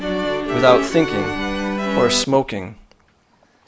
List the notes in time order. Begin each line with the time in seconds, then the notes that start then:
0.00 F#3 D4 F#4 D5
0.25 D3
0.44 A3 G4 E5
0.66 C#4
0.89 D3 D4 F#4 F#5
1.35 G3 B4
1.77 C#4 E5
2.04 B3